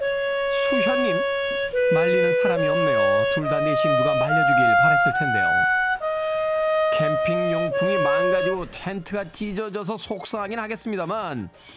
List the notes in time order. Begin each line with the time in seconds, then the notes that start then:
0.00 C#5
1.72 B4
2.56 C#5
3.42 D#5
4.27 F5
5.12 F#5
5.99 D#5
7.71 C#5